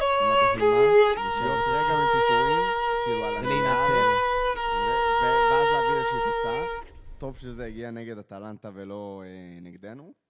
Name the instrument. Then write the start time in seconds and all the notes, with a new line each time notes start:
violin
0.00 C#5
0.60 G#4
1.16 A#4
3.43 B4
4.55 A#4